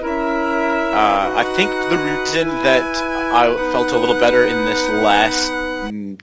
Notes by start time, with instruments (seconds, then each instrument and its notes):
0.00 bassoon C#4, clarinet E4, oboe A#4
0.06 violin E5
1.19 bassoon D#4, clarinet F#4, oboe B4, violin F#5
2.37 clarinet E4, bassoon E4, violin G#5
3.54 bassoon B3, clarinet D#4, violin F#5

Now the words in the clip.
Uh, I think the reason that I felt a little better in this last mm,